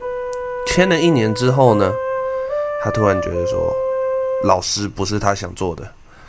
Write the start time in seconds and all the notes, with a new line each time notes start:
0.00 B4
1.64 C5
2.48 D5
3.32 C5